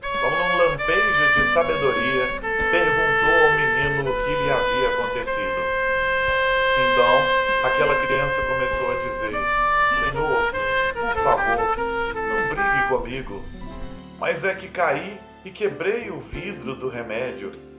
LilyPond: \new Staff \with { instrumentName = "oboe" } { \time 4/4 \tempo 4 = 148 cis''2 d''2 | cis''2 a'2~ | a'2 b'2~ | b'4 c''2.~ |
c''1~ | c''2. d''4~ | d''4 ais'4 c''4 ais'8 a'8 | g'8 a'8 ais'4 a'4 g'4 | }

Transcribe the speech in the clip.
como num lampejo de sabedoria, perguntou ao menino o que lhe havia acontecido. Então, aquela criança começou a dizer: Senhor, por favor, não brigue comigo. Mas é que caí e quebrei o vidro do remédio.